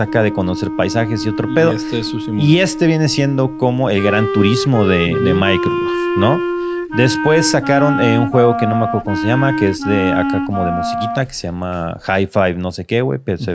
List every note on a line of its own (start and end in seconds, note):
0.00 3.95 D#4
3.95 4.67 G4
4.71 5.07 G#4
5.10 5.42 G4
5.42 6.87 F4
6.88 7.60 D#4
7.60 8.30 C#4
8.30 9.03 A#3
9.04 9.77 D#4
9.78 10.50 C#4
10.50 11.22 A#3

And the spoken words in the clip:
acá de conocer paisajes y otro Y pedo. este es su. Y este viene siendo como el gran turismo de, de. Microsoft, ¿no? Después sacaron eh, un juego que no me acuerdo cómo se llama, que es de acá como de musiquita, que se llama High Five, no sé qué, güey, pero se